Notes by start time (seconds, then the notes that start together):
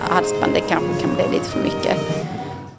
0.00 G#3 D#4 G#4 C5
0.72 F3 F4 C#5
1.48 G3 D#4 A#4 D#5